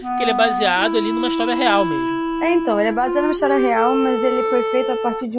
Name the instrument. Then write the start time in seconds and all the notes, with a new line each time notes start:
clarinet
0.00 B3
0.75 E4
3.01 F4
3.39 G4
3.73 A4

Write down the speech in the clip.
que ele é baseado ali numa história real mesmo. É, então, ele é baseado numa história real, mas ele foi feito a partir de